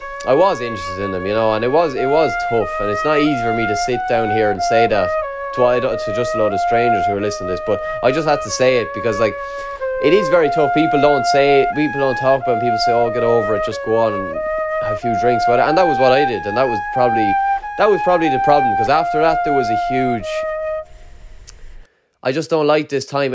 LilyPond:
\new Staff \with { instrumentName = "flute" } { \time 4/4 \tempo 4 = 92 cis''2. f''4 | dis''4 f''4 fis''4 f''8 dis''8 | cis''4 dis''4 f''4 dis''4~ | dis''4 cis''2 c''4 |
f''2 gis''4 f''4 | dis''4 cis''4 dis''4 f''4 | g''4 gis''4 g''4 gis''4 | g''4 f''2 dis''4 | }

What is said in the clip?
I was interested in them, you know, and it was it was tough, and it's not easy for me to sit down here and say that to to just a lot of strangers who are listening to this, but I just had to say it because like it is very tough. People don't say it, people don't talk about it, and people say, Oh, get over it, just go on and have a few drinks. But and that was what I did, and that was probably that was probably the problem because after that there was a huge I just don't like this time.